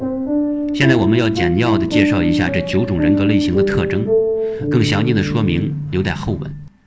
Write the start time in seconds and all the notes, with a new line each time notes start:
0.00 C4
0.26 D4
0.82 E4
1.36 F4
1.62 E4
1.91 D4
2.45 C#4
2.98 D4
3.53 G3
4.05 A3
4.60 D3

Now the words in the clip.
现在我们要简要的介绍一下这九种人格类型的特征，更详尽的说明留待后文。